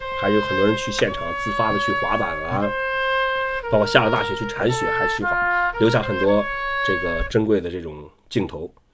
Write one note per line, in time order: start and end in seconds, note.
0.00 1.03 C5
1.06 2.60 C#5
2.60 3.62 C5
3.62 4.67 A#4
4.68 5.20 A4
5.21 5.73 F4
5.73 5.99 A#4
6.02 6.27 C5
6.27 7.30 C#5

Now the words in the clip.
还是有很多人去现场自发的去滑板啊，包括下了大雪去铲雪，还是去滑，留下很多这个珍贵的这种镜头，